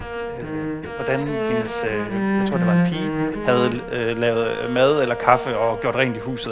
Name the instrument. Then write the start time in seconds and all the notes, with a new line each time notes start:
cello
0.00 A#3
0.41 D#3
0.86 A#3
1.26 A3
1.66 A#3
1.89 G#3
2.10 G3
2.53 F3
2.91 D#3
3.34 G#3
3.74 A#3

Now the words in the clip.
øh, hvordan hendes, øh, jeg tror det var en pige, havde øh, lavet øh, mad eller kaffe og gjort rent i huset